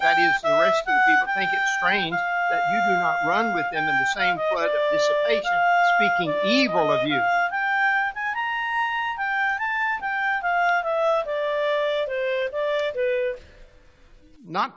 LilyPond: \new Staff \with { instrumentName = "clarinet" } { \time 4/4 \tempo 4 = 144 g''4 e''4 fis''4 g''4~ | g''4 f''2.~ | f''4 g''4 f''8 dis''8 d''4~ | d''4 f''2 d''4 |
dis''4 f''4 g''4. gis''8 | ais''2 g''4 a''4 | g''4 f''4 e''4 d''4~ | d''4 c''4 d''4 b'4 | }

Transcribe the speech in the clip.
that is, the rest of the people think it strange that you do not run with them in the same flood of dissipation, speaking evil of you. Not